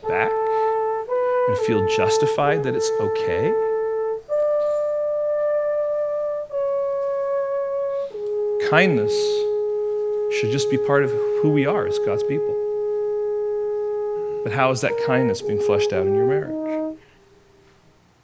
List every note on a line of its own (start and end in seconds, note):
0.02 1.08 A4
1.08 1.58 B4
1.58 2.38 A4
2.43 2.64 G#4
2.64 4.23 A4
4.28 6.50 D5
6.50 8.09 C#5
8.10 14.86 G#4
14.86 15.39 A#4
15.40 15.92 G#4
15.92 16.44 G4
16.44 16.97 D#4